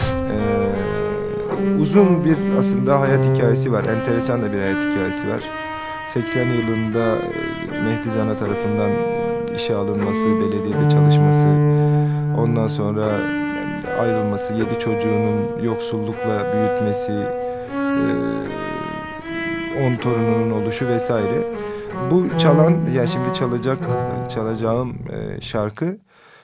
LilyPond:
\new Staff \with { instrumentName = "double bass" } { \time 4/4 \tempo 4 = 78 c'8 ais8 gis4 g8 f8 g4 | c4 c'4 d'4 dis'4 | e'4 f'8 e'8 d'8 c'8 ais4~ | ais4 a4 d2~ |
d4 d'4 b4 ais4~ | ais4 b2 cis'4 | dis'4 e'4 ais4 b8 ais8 | gis8 fis8 e4 fis4 b,4 | }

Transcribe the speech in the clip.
ee, uzun bir aslında hayat hikayesi var enteresan da bir hayat hikayesi var 80 yılında Mehdi Zana tarafından işe alınması, belediyede çalışması, ondan sonra ayrılması, yedi çocuğunun yoksullukla büyütmesi, on torununun oluşu vesaire. Bu çalan, yani şimdi çalacak, çalacağım şarkı,